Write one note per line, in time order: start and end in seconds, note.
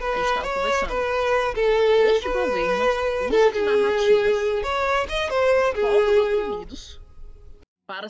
0.00 0.43 B4
0.43 0.87 C#5
0.88 1.54 B4
1.55 2.21 A4
2.21 3.30 B4
3.30 3.52 A4
3.53 4.62 G#4
4.62 5.07 C#5
5.09 5.30 D#5
5.30 5.74 C5
5.74 6.63 G#4